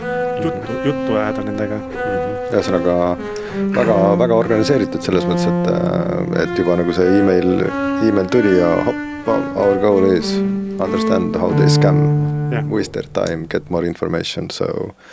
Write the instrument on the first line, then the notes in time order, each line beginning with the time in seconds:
double bass
0.00 B3
0.64 C4
1.93 B3
2.59 C4
3.18 G#3
3.50 G3
3.84 F3
4.47 C4
5.12 F3
6.39 F4
7.00 B3
7.67 C#4
8.29 D4
9.25 C#4
9.60 B3
9.90 A3
10.21 G3
10.86 A3
11.50 D3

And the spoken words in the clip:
juttu mm, -hmm. juttu ajada nendega mm. -hmm. ühesõnaga väga, väga organiseeritud selles mõttes, et, et juba nagu see email, email tuli ja hopp, our goal is understand how they scam yeah., waste their time, get more information, so